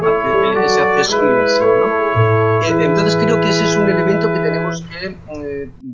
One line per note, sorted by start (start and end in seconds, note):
0.00 0.27 A3
0.00 0.55 E4
0.00 1.09 A4
0.00 0.54 C#5
0.32 0.55 G3
0.54 1.08 F#3
0.54 1.08 F#4
0.54 1.08 D5
1.08 1.60 G#3
1.08 4.81 E4
1.08 1.88 B4
1.08 1.60 B4
1.60 2.13 A3
1.60 2.66 C#5
1.88 1.99 A4
1.99 2.13 G#4
2.14 2.66 A2
2.14 2.65 A4
2.65 4.78 E3
2.65 4.77 G#4
2.65 4.80 B4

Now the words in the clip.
ese acceso universal, ¿no? Entonces creo que ese es un elemento que tenemos que eh,